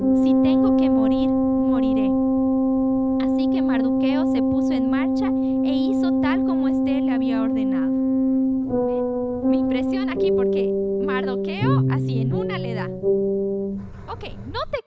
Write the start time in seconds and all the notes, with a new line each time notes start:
0.00 C4
8.69 B3
9.42 C4
10.15 G3
11.60 C3
12.30 F#3
13.01 G3